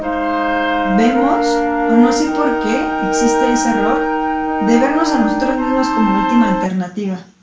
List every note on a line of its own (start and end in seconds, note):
0.00 1.12 G#3
0.00 1.11 D#4
0.00 1.12 C5
0.00 2.24 F5
1.12 2.23 A#3
1.12 2.22 D4
1.12 5.56 A#4
2.22 4.45 D#3
2.22 6.66 D#4
2.22 5.58 G5
4.45 5.00 D#4
5.02 5.57 D4
5.56 6.66 C4
5.56 6.66 C5
5.56 6.66 A5